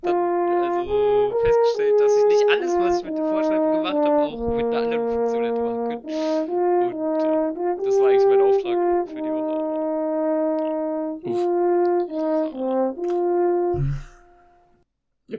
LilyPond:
\new Staff \with { instrumentName = "horn" } { \time 4/4 \tempo 4 = 139 f'2 gis'4 ais'4 | gis'2 f'4 dis'4~ | dis'4 d'4 ais2~ | ais2 dis'4 f'4 |
dis'4. f'8 g'2 | f'4 dis'2.~ | dis'2 f'2 | dis'4 c'4 f'2 | }